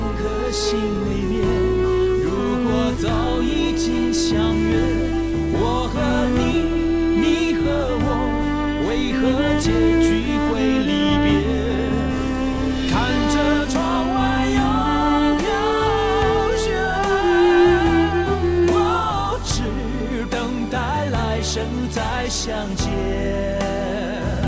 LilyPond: \new Staff \with { instrumentName = "viola" } { \time 4/4 \tempo 4 = 101 gis'2 fis'2 | b4 e'2.~ | e'2 b4 e'4~ | e'4~ e'16 d'2 c'8 d'16~ |
d'16 e'4 d'8 c'8 d'4 c'8.~ | c'2 d'4 c'4~ | c'4 d'4 a'2~ | a'8 g'8 f'4 e'8 f'16 g'16 f'4 | }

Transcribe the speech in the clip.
颗心里面，如果早已经相约，我和你，你和我，为何结局会离别？看着窗外来生再相见，